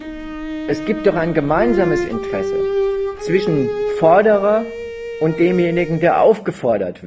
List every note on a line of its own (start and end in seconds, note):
0.00 1.56 D#4
1.56 2.09 F4
2.11 3.16 G4
3.17 4.22 G#4
4.23 6.28 A#4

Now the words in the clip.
es gibt doch ein gemeinsames Interesse zwischen Forderer und demjenigen, der aufgefordert